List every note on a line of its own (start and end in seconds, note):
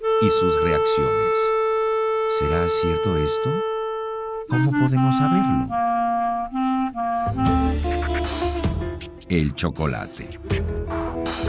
0.00 4.46 A4
4.48 4.68 D#4
4.69 4.89 D4
4.93 5.67 C4
5.67 6.48 A#3
6.51 6.91 C4
6.93 7.33 A#3
7.33 7.73 C4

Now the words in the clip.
y sus reacciones. ¿Será cierto esto? ¿Cómo podemos saberlo? El chocolate.